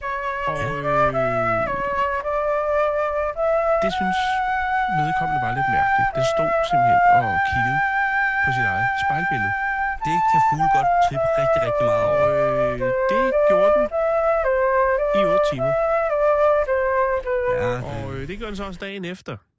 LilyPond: \new Staff \with { instrumentName = "flute" } { \time 4/4 \tempo 4 = 108 cis''4. d''8 e''4 cis''4 | d''2 e''4 fis''4~ | fis''2 g''4 e''4 | f''4 g''2.~ |
g''2 a''4 g''8 f''8 | e''4 d''2 c''4 | d''4 e''4 c''4 d''4 | e''4 d''4 c''4 b'4 | }